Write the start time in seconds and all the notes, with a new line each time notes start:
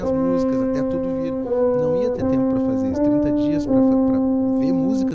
0.02 C4
1.45 B3
2.19 C4
2.93 D4
3.67 C4